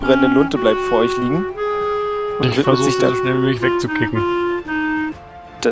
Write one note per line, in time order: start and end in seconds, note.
0.01 0.52 C#4
0.53 1.54 F#4
1.54 2.56 G#4
2.61 3.59 F#4
3.59 3.84 F4
3.84 4.10 D#4
4.11 4.63 F4
4.64 5.12 D#4